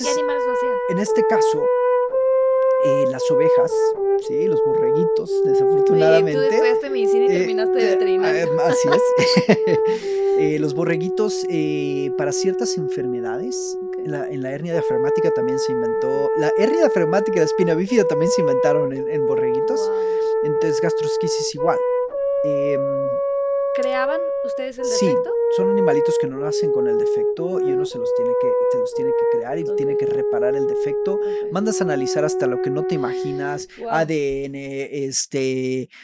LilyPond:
\new Staff \with { instrumentName = "horn" } { \time 4/4 \tempo 4 = 57 b'4 a'8 b'8 c''4 b'8 a'16 g'16 | a'4 g'4 a'8 g'8 fis'4 | b'4 a'8 g'8 fis'2~ | fis'2 a'2~ |
a'4 b'4 a'2~ | a'8 b'8 cis''2~ cis''8 b'8 | ais'4 gis'4 fis'8 b'4 ais'8 | gis'2 fis'2 | }